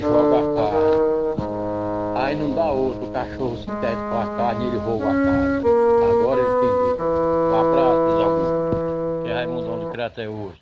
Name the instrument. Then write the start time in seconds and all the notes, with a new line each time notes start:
bassoon
0.00 D3
0.69 D#3
1.35 G#2
3.66 G#3
4.97 C#4
5.62 A#3
6.29 B3
6.97 E3